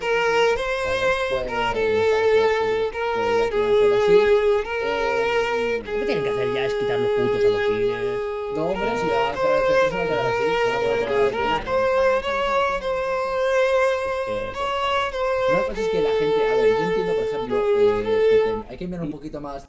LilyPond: \new Staff \with { instrumentName = "violin" } { \time 4/4 \tempo 4 = 103 ais'4 c''4. ais'8 a'4~ | a'4 ais'4 gis'2 | ais'2 gis'2~ | gis'2. ais'4 |
c''4 ais'2 gis'8 ais'8 | c''4 cis''4 c''2~ | c''4 cis''4 c''4 a'4~ | a'2 gis'4 a'4 | }